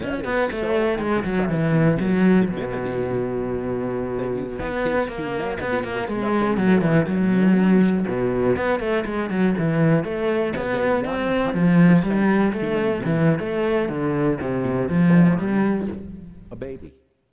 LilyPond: \new Staff \with { instrumentName = "cello" } { \time 4/4 \tempo 4 = 121 cis'8 b8 a4 gis8 fis8 e4 | fis4 b,2.~ | b,4~ b,16 b4 ais4 b8 ais16~ | ais16 gis4 fis8 e8 fis4.~ fis16~ |
fis16 b,4 b8 a8 gis8 fis8 e8.~ | e16 a4 b4 c'4 f8.~ | f16 g4 a4 e8. a4 | d4 c4 f4 g4 | }